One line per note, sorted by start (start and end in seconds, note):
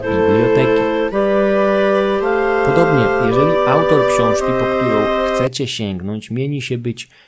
0.00 1.10 A3
0.00 1.10 E4
0.00 1.11 A4
0.00 1.09 C5
1.10 2.20 G3
1.10 5.47 G4
1.10 2.19 B4
1.10 2.22 D5
2.19 3.28 A3
2.19 3.28 C5
2.19 3.31 F5
3.28 4.37 B3
3.28 4.40 D5
4.38 5.47 C4
4.38 5.47 C5
4.38 5.47 D#5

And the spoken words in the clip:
biblioteki. Podobnie, jeżeli autor książki, po którą chcecie sięgnąć, mieni się być